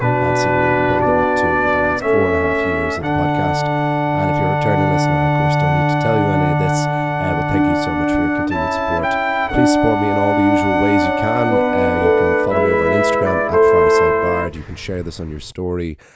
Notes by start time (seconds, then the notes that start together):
0.00 B2 D4 F#4 B4
1.01 B3 D5
2.00 A3 C#4 A4 E5
3.01 D3 D4 F#5
7.50 D4
8.50 C#4 E4 A5
9.03 G5
9.49 D4 F#5
11.01 C#4
11.49 B3 B4
12.00 A3
12.50 G#3 E4 E5
13.25 D5
13.50 A3 A4 C5